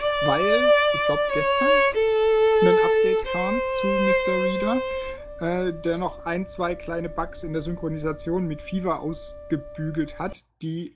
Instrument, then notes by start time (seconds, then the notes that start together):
violin
0.00 D5
1.28 C#5
1.94 A4
3.25 C5
5.17 D5